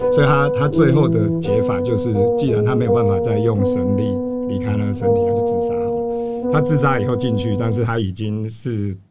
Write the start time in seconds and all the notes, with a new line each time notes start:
0.00 B3
0.72 E3
1.44 B3
2.14 A#3
2.46 G#3
2.85 A#3
3.57 B3
5.00 A#3
6.42 B3